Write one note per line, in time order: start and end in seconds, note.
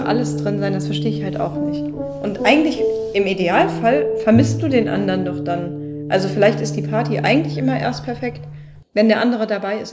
0.00 1.53 D3
1.53 1.92 D4
1.96 2.34 C#4
2.37 2.76 B3
2.76 3.13 A3
3.13 3.51 G3
3.51 3.89 E3
3.89 4.28 A3
4.33 4.67 A2
4.67 7.79 D3